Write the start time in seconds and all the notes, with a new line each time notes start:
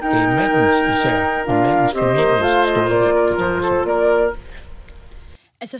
0.00 D#4 A#4 G5
0.49 D#3
0.98 D#4
1.44 D4 F4 F5
1.91 C4 G4 C5 D#5
2.16 A#3
2.38 A3 F4 F5
2.65 D#5
2.88 A#3 D5
3.14 A#4
3.36 F3 C5
3.62 A4
3.84 A#3 A#4 D5